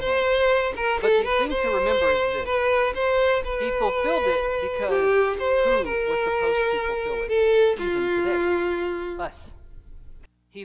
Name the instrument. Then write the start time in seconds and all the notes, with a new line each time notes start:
violin
0.00 C5
0.76 A#4
1.01 A4
1.24 B4
1.49 C5
2.45 B4
2.95 C5
3.44 B4
4.88 G4
5.38 C5
5.84 A#4
7.28 A4
7.78 F4